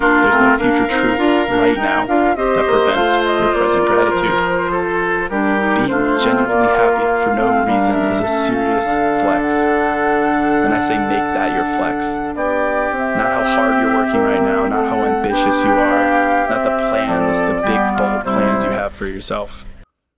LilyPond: <<
  \new Staff \with { instrumentName = "flute" } { \time 4/4 \tempo 4 = 102 ais'4 f''2 g''8 f''8 | dis''4 f''8 dis''8 d''4 c''4~ | c''4 ais'4 c''4 d''8 ais'8 | f''4. e''4 f''4. |
fis''1~ | fis''4 d''4 e''2~ | e''4 fis''4 g''4 f''4 | e''4 d''2 c''4 | }
  \new Staff \with { instrumentName = "oboe" } { \time 4/4 f'4 ais'2. | c''2~ c''8 ais'4. | a'4 g'4 f'2~ | f'4 ais'4 a'2~ |
a'1~ | a'4 g'2.~ | g'4 a'4 g'2~ | g'4 a'4 g'8 f'8 e'4 | }
  \new Staff \with { instrumentName = "clarinet" } { \time 4/4 d'8 c'8 d'8 dis'8 f'8 d'8 dis'8 f'8 | g'4 f'2.~ | f'4 d'8 dis'8 d'8 c'8 ais4~ | ais8 c'8 d'4 cis'4 d'4~ |
d'1~ | d'2 c'2~ | c'2 d'2 | c'2 b4 g4 | }
  \new Staff \with { instrumentName = "bassoon" } { \time 4/4 ais8 a8 ais8 c'8 d'8 ais8 dis'8 d'8 | c'8 ais8 a4 ais4 f4~ | f4 g4 a4 ais4~ | ais8 a8 g4 a4 d4~ |
d1~ | d4 b4 c'2 | ais4 a4 b2 | c'4 f4 g4 c4 | }
>>